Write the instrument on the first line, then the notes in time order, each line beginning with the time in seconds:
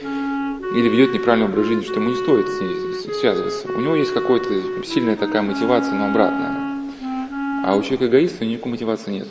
clarinet
0.00 C#4
0.59 F#4
1.52 F4
1.84 F#4
3.04 G#4
3.63 F#4
4.86 E4
5.15 D#4
5.45 C#4
6.97 C4
7.27 C#4